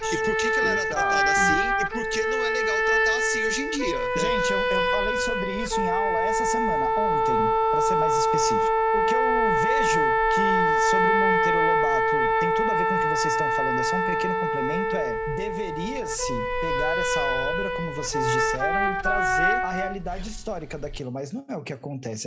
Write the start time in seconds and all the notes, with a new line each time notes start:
0.00 A4
0.94 G4
1.90 A4
3.79 B4
5.70 A4
16.18 B4
18.12 A4
18.58 G4
19.03 F#4